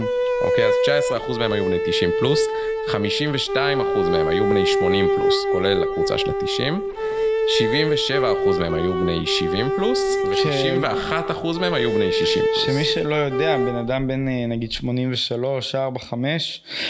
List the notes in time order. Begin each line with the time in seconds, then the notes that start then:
0.00 B4
1.17 A4
3.45 G4
6.94 A4
8.10 G4
8.68 F#4
9.23 G4
11.53 A4
13.29 G4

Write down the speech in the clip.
אוקיי, אז 19% מהם היו בני 90 פלוס, 52% מהם היו בני 80 פלוס, כולל הקבוצה של ה-90. 77% מהם היו בני 70 פלוס, ו-91% מהם היו בני 60 פלוס. שמי שלא יודע, בן אדם בן נגיד 83, 4, 5,